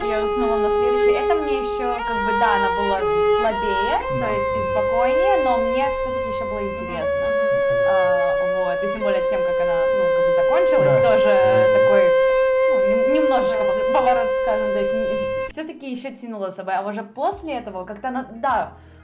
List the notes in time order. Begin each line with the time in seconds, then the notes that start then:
0.00 G#4
1.98 A#4
2.98 G#4
3.50 A#4
4.01 C5
7.00 C#5
9.00 C5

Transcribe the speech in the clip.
Я уснула на следующий. Это мне еще, как бы, да, она была слабее, Да. то есть и спокойнее, но мне все-таки еще было интересно. Согласен. А, вот, и тем более тем, как она, ну, как бы закончилась, Да. тоже такой, ну, нем- немножечко пов- поворот, скажем, то есть все-таки еще тянула собой, а уже после этого как-то она, да,